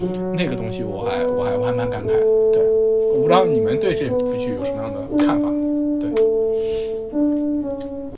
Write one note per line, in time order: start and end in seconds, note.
0.00 1.00 F#3
1.00 2.02 B3
2.03 4.06 A3
4.08 4.58 B3
4.58 5.08 C#4
5.11 6.11 D4
6.11 7.12 A3
7.12 7.62 D4
7.62 8.13 C#4